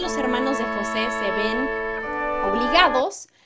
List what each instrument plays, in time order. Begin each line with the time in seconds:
0.00 double bass A3, trombone E4, oboe A4 C#5
2.01 double bass B3, trombone D4, oboe D5
2.54 oboe G#4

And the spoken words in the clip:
los hermanos de José se ven obligados